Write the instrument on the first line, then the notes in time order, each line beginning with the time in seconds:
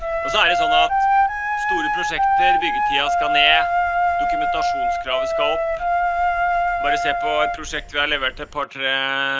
flute
0.00 E5
0.45 F5
0.88 G5
1.27 G#5
2.16 G5
2.59 G#5
3.03 F5
5.05 E5
5.79 F5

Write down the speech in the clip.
og så er det sånn at store prosjekter, byggetida skal ned, dokumentasjonskravet skal opp. Bare se på et prosjekt vi har levert et par-tre